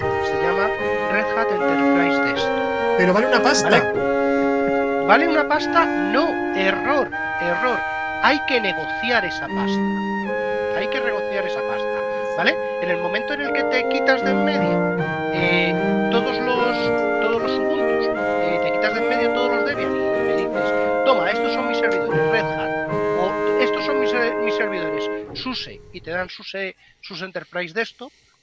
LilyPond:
<<
  \new Staff \with { instrumentName = "trumpet" } { \time 4/4 \tempo 4 = 76 dis''2 f''4 g''4 | gis''4 f''2 gis''4~ | gis''4 g''2. | ais''4 gis''2.~ |
gis''4 f''2 g''4~ | g''4 f''4 dis''4 f''4~ | f''4 dis''4 f''2 | g''4 c''2. | }
  \new Staff \with { instrumentName = "horn" } { \time 4/4 ais'4 c''4 cis''2 | dis''4 cis''2 ais'4~ | ais'1~ | ais'4 c''2.~ |
c''4 ais'2.~ | ais'4. gis'8 g'4 c''4 | ais'8 gis'8 g'4 c''4 ais'4~ | ais'4 gis'2. | }
  \new Staff \with { instrumentName = "horn" } { \time 4/4 g'4 gis'2 ais'4 | gis'2. f'4~ | f'4 dis'2.~ | dis'1~ |
dis'4 d'8 c'8 d'4 dis'4~ | dis'4 d'4 dis'2 | d'4 dis'2 d'4 | dis'1 | }
  \new Staff \with { instrumentName = "double bass" } { \time 4/4 dis'4 gis4 cis'4 c'8 ais8 | c'4 cis'2 d'4~ | d'4 dis'2. | g4 gis2.~ |
gis2 g8 f8 dis8 f8 | g8 gis8 ais4 c'8 ais8 gis4 | ais4 c'8 ais8 gis4 ais4 | dis4 gis2. | }
>>